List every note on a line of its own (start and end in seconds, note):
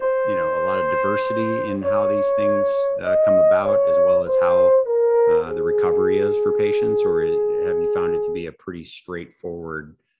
0.00 1.80 C5
1.81 3.02 C#5
3.04 3.63 D#5
3.63 4.23 C#5
4.25 4.85 C5
4.85 5.46 A#4
5.47 8.47 G#4